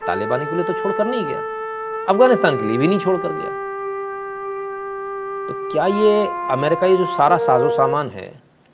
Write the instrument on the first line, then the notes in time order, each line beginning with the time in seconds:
trombone
0.01 A4
2.11 G4
5.82 F4
7.26 A#3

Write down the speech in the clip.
तालिबानी के लिए तो छोड़ कर नहीं गया। अफ़गानिस्तान के लिए भी नहीं छोड़ कर गया। तो क्या ये अमेरिका ये जो सारा साजो सामान है,